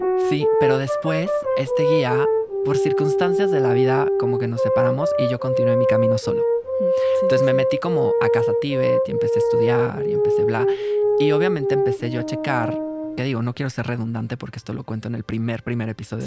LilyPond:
\new Staff \with { instrumentName = "horn" } { \time 4/4 \tempo 4 = 145 fis'4 a'4 d''8 cis''8 d''8 c''8 | b'4 a'4 g'2~ | g'2. c''4 | d''4 c''2 ais'4 |
c''2. ais'4~ | ais'4 c''4 ais'2 | gis'4. g'8 gis'2 | g'4 dis'2. | }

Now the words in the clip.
Sí, pero después este guía por circunstancias de la vida como que nos separamos y yo continué mi camino solo. Mm, Entonces me metí como a casa Tibet y empecé a estudiar y empecé bla. Y obviamente empecé yo a checar, que digo, no quiero ser redundante porque esto lo cuento en el primer, primer episodio